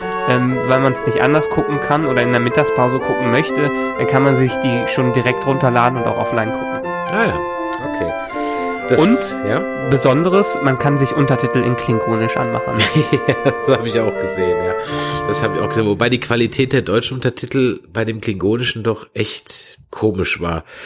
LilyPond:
<<
  \new Staff \with { instrumentName = "trumpet" } { \time 4/4 \tempo 4 = 121 cis''4 e''4 cis''4. d''8 | e''4 c''4 d''4 e''4 | f''4 g''4 a''2 | g''4.~ g''16 a''8 g''8 a''4~ a''16~ |
a''16 g''8 f''2 e''4~ e''16~ | e''8. f''4 d''2~ d''16 | c''2 d''2 | e''2 d''2 | }
  \new Staff \with { instrumentName = "horn" } { \time 4/4 a'4 b'4 a'2 | b'4 a'4 g'2 | a'4 c''4. ais'8 c''8 d''16 e''16 | d''4 c''2~ c''8. e''16~ |
e''8. a'4 d''4 c''4~ c''16~ | c''4.~ c''16 ais'2~ ais'16 | c''2 ais'2~ | ais'8 d''8 cis''4 a'2 | }
  \new Staff \with { instrumentName = "trombone" } { \time 4/4 fis'4 e'2 fis'4 | e'2 d'4 c'4~ | c'4 e'4 f'2~ | f'4 e'8. f'2 e'16~ |
e'8. f'4 g'2~ g'16~ | g'8. f'2.~ f'16~ | f'1 | g'8 ais'8 a'4 f'2 | }
  \new Staff \with { instrumentName = "tuba" } { \time 4/4 fis4 gis4 a4 gis8 fis8 | gis4 a4 b4 c'4 | a4 c'8 ais8 a8 g8 f4 | ais4 c'8. f4 f'8 e'8 d'16~ |
d'16 cis'8 d'8 c'8 b8 g8 c'4 ais16~ | ais8. a4 ais2~ ais16 | a2 ais4. a8 | g4 a4 d2 | }
>>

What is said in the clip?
ähm, weil man es nicht anders gucken kann oder in der Mittagspause gucken möchte, dann kann man sich die schon direkt runterladen und auch offline gucken. Ah ja, okay. Das, und ja? Besonderes, man kann sich Untertitel in Klingonisch anmachen. das habe ich auch gesehen, ja. Das habe ich auch gesehen. Wobei die Qualität der deutschen Untertitel bei dem Klingonischen doch echt komisch war.